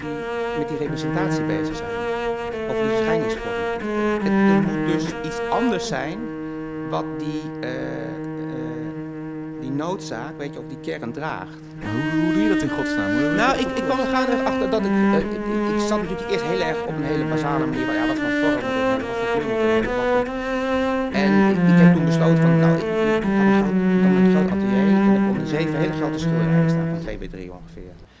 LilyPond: \new Staff \with { instrumentName = "cello" } { \time 4/4 \tempo 4 = 71 ais4 dis4 ais4 a4 | ais8 gis8 g8 dis8 ais4 dis4~ | dis1~ | dis2 dis'4 d'4 |
c'4. g8 gis4 ais4 | dis4 dis'8 d'8 c'8 ais8 a8 b8 | c'4 g8 f8 e4 a8 g8 | fis4 g4 dis4 e4 | }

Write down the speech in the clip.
die, met die representatie bezig zijn. Over die verschijningsvorm. Het, het, er moet dus iets anders zijn wat die, eh, eh, die noodzaak, weet je, of die kern draagt. Maar hoe, hoe doe je dat in godsnaam? Hoe, hoe Nou, ik, ik kwam er gaandeweg achter dat ik, eh, ik... Ik zat natuurlijk eerst heel erg op een hele basale manier. Ja, wat voor vorm moet het hebben? Wat voor kleur moet het hebben? Wat voor... En ik, ik heb toen besloten van... Nou, ik, ik ik had een groot, op dat moment een groot atelier. En er konden zeven hele grote schilderijen staan. Van 2 bij 3 ongeveer.